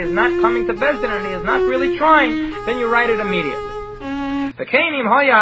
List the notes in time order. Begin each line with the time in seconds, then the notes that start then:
0.03 F4
0.77 G#4
1.47 F#4
1.74 F4
2.02 D#4
2.51 G#4
4.00 C#4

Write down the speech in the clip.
is not coming to Bezdin and he is not really trying, then you write it immediately.